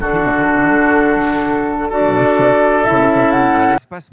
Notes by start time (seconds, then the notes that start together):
0.00 D3 D4 F#4 A4
1.89 D4 F#4 A4 D5
2.84 C#4 E4 E5
3.31 F#5